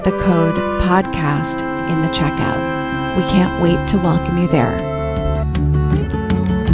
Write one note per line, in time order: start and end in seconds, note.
0.00 1.00 G3
0.00 0.51 G4
0.00 1.00 B4
0.00 0.98 D5
0.51 1.00 F4
1.00 5.42 C4
1.00 4.45 E4
1.00 5.43 C5
1.00 4.44 G5
4.46 5.43 A4
4.46 5.43 E5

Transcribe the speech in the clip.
the code podcast in the checkout. We can't wait to welcome you there.